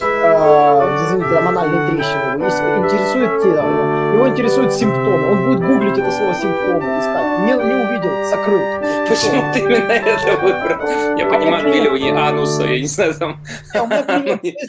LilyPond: <<
  \new Staff \with { instrumentName = "trumpet" } { \time 4/4 \tempo 4 = 150 e''4 cis''4 d''4 e''4 | fis''4 g''4 fis''4 e''4~ | e''8 d''2.~ d''8 | e''2 d''8 c''8 g''4~ |
g''4 a''2 g''4 | ais''2 a''2 | g''4 a''4 g''4 fis''4 | e''2 d''2 | }
  \new Staff \with { instrumentName = "horn" } { \time 4/4 b'4 a'2.~ | a'2 b'2 | a'4 fis'2 g'4~ | g'2.~ g'8 a'8 |
b'4 e''4 d''2~ | d''1~ | d''4 cis''4 d''8 e''8 a'4 | b'4 a'8 g'8 fis'2 | }
  \new Staff \with { instrumentName = "trombone" } { \time 4/4 e'2 fis'4 g'4 | fis'4 e'4 d'2 | cis'4 a2 b4 | c'2 e'4 d'4 |
g'2 fis'4 g'4~ | g'2. fis'4 | g'4 e'8 fis'4 e'8 d'4~ | d'4 cis'4 a2 | }
  \new Staff \with { instrumentName = "tuba" } { \time 4/4 gis4 a4 fis4 cis4 | d4 cis'4 b8 a8 g4 | a4 d2 g4 | c2 c'4 b4 |
e'8 d'8 c'4 d'4 g4~ | g2 d'4 d4 | g4. a8 b8 cis'8 d'4 | g4 a4 d2 | }
>>